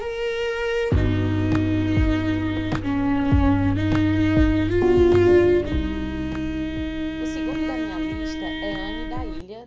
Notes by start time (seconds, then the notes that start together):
0.00 A#4
0.95 D#4
2.83 C#4
3.76 D#4
4.70 F4
5.65 D#4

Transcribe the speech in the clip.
Minha lista é Anne da Ilha,